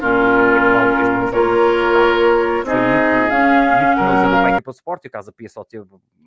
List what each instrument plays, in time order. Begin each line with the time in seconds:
0.00 bassoon A#2, clarinet C#4, oboe F4, flute A#4
1.32 bassoon A#3, clarinet F4, oboe A#4, flute C#5
2.63 bassoon C4, clarinet D#4, oboe G#4, flute D#5
3.29 clarinet C#4, bassoon C#4, flute F5
3.93 bassoon F#3, oboe A#4, flute F#5
4.31 flute F5